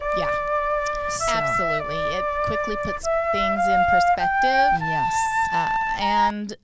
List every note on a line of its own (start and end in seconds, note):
0.00 1.19 D5
1.19 1.79 E5
1.79 2.99 D5
3.03 3.56 E5
3.56 4.16 F5
4.18 4.78 G5
4.79 5.99 A5
6.00 6.30 A#5